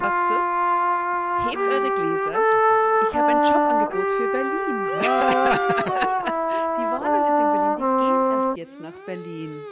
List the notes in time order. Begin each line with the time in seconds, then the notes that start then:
0.00 F4
1.54 G4
2.33 A4
3.12 D4
3.90 G4
5.87 F#4
6.23 E4
7.02 D4
7.78 C4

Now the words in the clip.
Hört zu. Hebt eure Gläser. Oh Gott. Ich habe ein Jobangebot für Berlin. Die waren noch nicht in Berlin, die gehen erst jetzt nach Berlin.